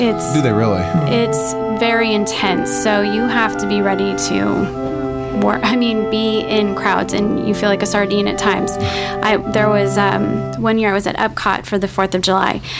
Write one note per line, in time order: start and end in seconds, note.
0.00 1.21 E3
0.00 1.18 B3
0.00 1.20 G#4
0.00 2.35 E5
1.21 2.39 A3
1.21 2.36 C4
1.21 2.39 A4
2.35 4.75 B3
2.35 4.72 D4
2.35 5.90 G4
2.35 3.52 G5
3.52 4.70 F5
4.72 8.26 C4
4.72 5.31 C4
4.72 7.08 E5
5.31 5.90 B3
5.90 6.49 A3
5.90 8.25 A4
6.49 7.08 G3
7.08 8.26 F3
7.08 9.42 D5
8.25 9.45 G3
8.25 9.44 B3
8.25 10.61 G4
9.42 10.64 C3
9.42 10.62 G3
9.42 10.60 E5